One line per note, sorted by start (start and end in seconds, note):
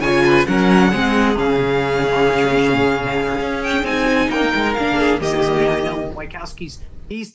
0.00 0.45 C#3
0.00 0.46 F4
0.00 0.23 C#5
0.00 0.45 G#5
0.25 0.47 B4
0.46 0.92 F#3
0.46 0.92 C#4
0.46 0.90 A#4
0.46 1.37 F#5
0.90 1.36 G#3
0.90 1.35 C4
0.90 4.28 G#4
1.35 3.39 C#3
1.35 3.83 C#4
1.35 3.63 F5
3.40 3.83 C#4
3.63 3.85 G5
3.83 4.28 C4
3.83 4.75 D#4
3.83 4.30 G#5
4.30 4.52 A#3
4.30 4.98 A#4
4.30 4.73 G5
4.54 4.77 G#3
4.73 5.20 A#3
4.73 5.20 D4
4.73 5.19 F5
4.98 5.20 G#4
5.20 6.10 D#3
5.20 6.10 A#3
5.20 6.10 G4
5.20 6.12 D#5